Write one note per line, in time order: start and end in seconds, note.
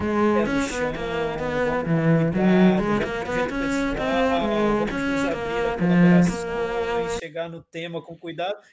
0.00 0.45 G#3
0.45 0.69 C#4
0.71 0.94 B3
0.95 1.38 A#3
1.38 1.85 B3
1.85 2.32 E3
2.34 2.78 F#3
2.78 3.01 G#3
3.03 3.26 A#3
3.26 3.49 B3
3.49 3.96 C#4
3.97 4.40 C4
4.40 4.87 G#3
4.90 5.31 C#4
5.31 5.78 A#3
5.79 6.26 F3
6.28 7.20 A#3